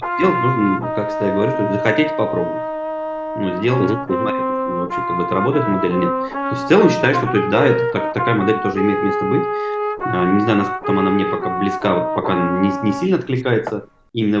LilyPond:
\new Staff \with { instrumentName = "trombone" } { \time 4/4 \tempo 4 = 147 f'2 dis'2~ | dis'1~ | dis'4 cis'4 c'2 | f'4. e'4 c'4 cis'8~ |
cis'8 dis'4 f'16 fis'16 gis'8 ais'4 dis'8 | f'8 fis'4 gis'2~ gis'8~ | gis'8 fis'2 gis'4. | fis'4 dis'4 cis'2 | }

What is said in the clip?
это сделать, нужно, ну, как всегда я говорю, что захотите попробовать. Ну, сделать, mm-hmm. посмотреть, ну, вообще, как бы это работает модель, нет. То есть в целом считаю, что то есть, да, это так, такая модель тоже имеет место быть. А, не знаю, насколько там она мне пока близка, пока не, не сильно откликается именно